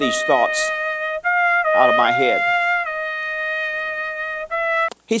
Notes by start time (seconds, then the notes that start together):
0.00 D#5
1.23 F5
1.63 D#5
2.04 F5
2.85 D#5
4.50 E5